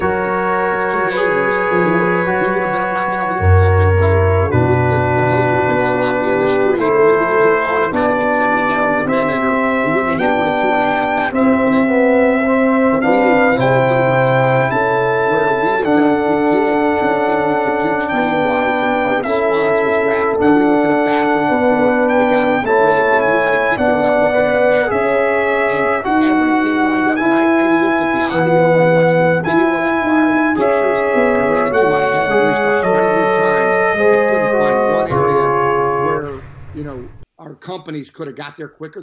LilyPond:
<<
  \new Staff \with { instrumentName = "trumpet" } { \time 4/4 \tempo 4 = 53 cis''1 | b'2 c''4 d''4 | e''4 g''4 e''4. f''8 | g''4 a''4 fis''2 |
g''4 e''4 fis''4. g''8 | a''8 gis''8 fis''4 e''4 fis''4 | gis''4 fis''4 gis''4 e''4 | fis''4 dis''2 cis''4 | }
  \new Staff \with { instrumentName = "horn" } { \time 4/4 ais'4 b'2 ais'4 | fis'4. g'8 a'4 g'4~ | g'2. c''8 b'8 | c''4 a'2. |
b'4 a'2 b'4 | cis''4 d''4 cis''4 b'4~ | b'2. cis''4~ | cis''2 c''4 gis'4 | }
  \new Staff \with { instrumentName = "trombone" } { \time 4/4 fis'4 gis'4 fis'4. e'8 | d'2 e'4 d'4 | c'4 d'4 c'8 b8 c'8 d'8 | e'2 d'2~ |
d'4 e'4 d'2 | e'4 d'8 b'8 gis'4 fis'4 | e'4 b4 e'4 gis'4 | fis'8 gis'8 a'4 gis'8 fis'8 f'4 | }
  \new Staff \with { instrumentName = "tuba" } { \time 4/4 fis4. f8 fis4 fis,4 | b,4 b4 a4 b4 | c'4 b4 c'2 | c4 cis'4 d'4 cis'4 |
b4 cis'4 d'4 b4 | a4 b4 cis'4 dis'4 | e'4 e4 e'8 dis'8 cis'8 b8 | a8 gis8 fis4 gis4 cis4 | }
>>